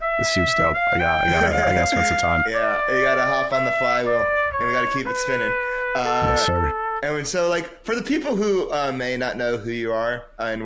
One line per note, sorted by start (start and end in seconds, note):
0.00 0.74 E5
0.74 0.99 F5
0.99 1.49 G5
1.51 2.52 F5
2.53 3.51 D5
3.51 4.01 E5
4.05 4.51 D5
4.51 5.02 C#5
5.05 6.04 B4
6.04 7.05 A4